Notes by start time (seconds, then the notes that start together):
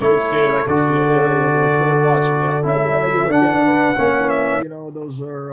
0.00 A3 E4 A4 C#5
0.66 D3 F#4 D5
2.62 C#4 E4 E5
3.28 D4 F#5
3.64 B4
3.96 A#3 C#4 C#5
4.29 E5